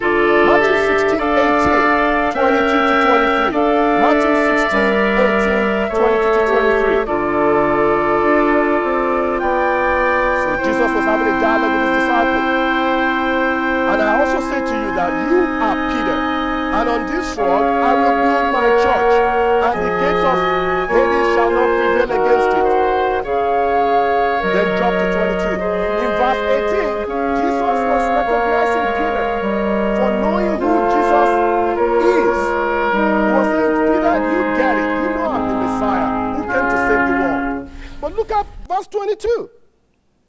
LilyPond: <<
  \new Staff \with { instrumentName = "flute" } { \time 4/4 \tempo 4 = 51 d''8 e''8 f''4 g''4 f''8 e''8~ | e''2 d''2 | g''1~ | g''16 gis''2~ gis''8 f''4 fis''16~ |
fis''8. gis''2 fis''4 f''16~ | f''8. dis''2~ dis''16 f''4~ | f''4 dis''4 f''4 cis''4 | dis''4 c''4 gis'2 | }
  \new Staff \with { instrumentName = "oboe" } { \time 4/4 a'4 d''4 e''4 d''4~ | d''4 cis''4 a'2 | d''4 c''2.~ | c''8. dis''2 cis''4~ cis''16~ |
cis''8. dis''4 cis''8 c''8 ais'8 c''8 cis''16~ | cis''4.~ cis''16 c''4~ c''16 cis''4~ | cis''2 c''4 ais'4~ | ais'4 gis'4 dis'4 f'4 | }
  \new Staff \with { instrumentName = "clarinet" } { \time 4/4 f'8 g'8 a'4 ais'4 a'4 | ais'4 a'8 g'8 f'2~ | f'4 e'2.~ | e'8. dis'2 gis'4 ais'16~ |
ais'8. gis'8 fis'8 f'4 fis'4 gis'16~ | gis'8. ais'4 gis'2~ gis'16 | ais'2 f'2 | dis'2 c'4 cis'4 | }
  \new Staff \with { instrumentName = "bassoon" } { \time 4/4 d4 d'4 cis'4 d'4 | g4 a4 d4 d'8 c'8 | b4 c'2.~ | c'2~ c'8. cis'4 ais16~ |
ais8. f4 ais4 dis4 cis16~ | cis8. fis4~ fis16 gis4 cis'8 c'8 | ais8 gis8 g4 a4 ais8 gis8 | g8 dis8 gis4 gis,4 cis4 | }
>>